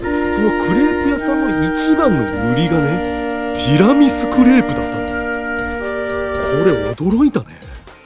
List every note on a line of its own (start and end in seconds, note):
0.00 1.17 D4
0.00 1.15 F4
0.00 6.94 A#4
0.00 1.18 A#5
1.16 2.31 D#4
1.16 2.32 D#4
1.16 2.34 G5
2.31 6.93 A#3
2.31 5.77 D4
2.31 5.81 F5
5.79 6.94 G4
5.79 6.94 D5